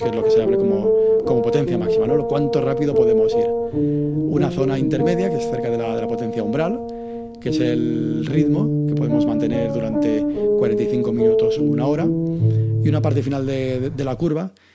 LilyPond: \new Staff \with { instrumentName = "tuba" } { \time 4/4 \tempo 4 = 145 ais8 a8 g4 a4 ais4 | f8 a8 ais2 a4 | ais4 d4 dis8 f8 g8 dis8 | ais1~ |
ais2 dis2 | d2 d'4 cis'4 | d'4 gis2 a4 | d4 e4 a,2 | }